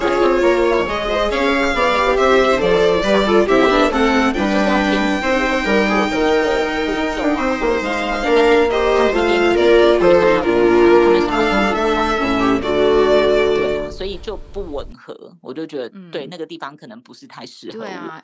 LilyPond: <<
  \new Staff \with { instrumentName = "violin" } { \time 4/4 \tempo 4 = 138 cis''2 dis''4 f''4~ | f''4 e''4 d''2 | e''4 fis''4 g''2~ | g''1~ |
g''2 f''2 | dis''4 f''4 d''4 c''4 | ais'2 f''4 e''4~ | e''4 d''2. | }
  \new Staff \with { instrumentName = "viola" } { \time 4/4 gis'4 ais'8 cis''4 c''8 cis''4 | d''4 c''2 b'8 a'8 | g'4 a'4 b'2 | c''4 ais'8 gis'8 ais'2~ |
ais'4 c''2 ais'4 | c''2 ais'4 a'4 | f'2 a'2~ | a'8 g'8 fis'2. | }
  \new Staff \with { instrumentName = "viola" } { \time 4/4 f'2 gis'2~ | gis'8 g'4. a'4 g'8 f'8 | e'8 d'8 c'4 d'2 | dis'1~ |
dis'2. d'4 | g'4 f'2~ f'8 dis'8 | d'1 | cis'4 a2. | }
  \new Staff \with { instrumentName = "bassoon" } { \time 4/4 cis'8 c'8 ais4 gis4 cis'4 | b4 c'4 f4 g4 | c'8 b8 a4 g2 | c'4 g4 dis2 |
dis'8 d'8 c'8 ais8 gis4 ais4~ | ais4 a4 ais4 f4 | ais,4 ais4 a8 g8 a4 | a,4 d2. | }
>>